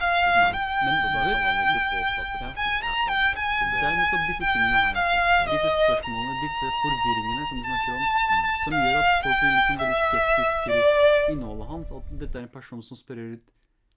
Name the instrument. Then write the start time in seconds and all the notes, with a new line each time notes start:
violin
0.00 F5
0.53 G5
2.56 G#5
2.82 A#5
3.08 G5
3.35 G#5
4.40 G5
4.94 F5
5.46 D#5
6.02 A#5
7.63 A5
8.71 F5
9.22 G5
9.78 E5
10.68 D5